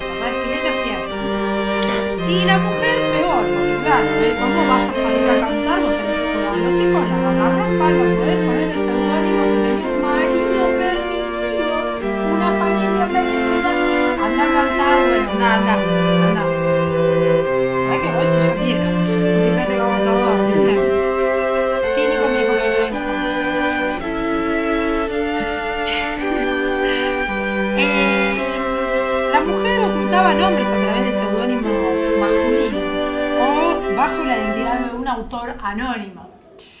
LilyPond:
<<
  \new Staff \with { instrumentName = "violin" } { \time 4/4 \tempo 4 = 55 dis''4 d''4 dis''4 f''4~ | f''8 dis''8 d''4 c''2 | ais'4 c''4 d''4 e''4 | f''4 e''4 d''4 c''4~ |
c''4 d''2 e''4 | fis''4 g''4 e''4 f''4 | g''4. f''8 e''4 d''4~ | d''4 c''4 d''4 e''4 | }
  \new Staff \with { instrumentName = "violin" } { \time 4/4 c''4 ais'4 c''4. a'8 | ais'8 c''8 ais'2 a'4 | g'4 f'2 g'4 | f'4 c''4 b'4 c''8 b'8 |
c''4. a'8 b'4 c''4~ | c''4 b'4 a'2 | g'4 b'4 c''4 b'4~ | b'4 a'4 g'2 | }
  \new Staff \with { instrumentName = "viola" } { \time 4/4 g'2. f'8 dis'8 | d'8 c'8 d'8 dis'8 f'8 c'8 f'8 dis'8 | d'4 c'4 ais2 | c'8 d'8 e'8 f'8 g'2~ |
g'4 d'4 g'2 | a'4 d'4 e'4 d'4~ | d'4 g'2.~ | g'4 e'4 d'4 c'4 | }
  \new Staff \with { instrumentName = "cello" } { \time 4/4 c'4 g4 f8 dis8 d4 | g8 a8 ais4 f2 | g4 a4 ais4 g4 | a8 b8 c'4 g8 f8 e4 |
c8 e8 f4 g4 c'4 | a4 b4 cis'4 d'4 | b4 g4 c'4 g4~ | g4 a4 b4 c'4 | }
>>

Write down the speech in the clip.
El papá de Spinetta hacía eso. Y la mujer peor, porque claro, ¿eh? ¿cómo vas a salir a cantar? Vos tenés que cuidar a los hijos, lavar la ropa, no podés ponerte el seudónimo si tenés un marido permisivo, una familia permisiva, anda a cantar, bueno, anda, anda, anda. Re que voy si yo quiero. Pues fíjate cómo todo, ¿viste? Sí, Nico me dijo que no venga a conducir y yo le dije que sí. eh, la mujer ocultaba nombres a través de seudónimos masculinos o bajo la identidad de un autor anónimo.